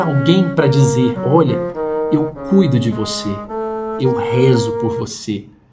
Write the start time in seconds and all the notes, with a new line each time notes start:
0.00 C#4
0.56 A#3
1.14 F#3
1.46 F3
1.73 D#3
2.34 C#3
2.90 G#3
3.47 A3
4.02 A#3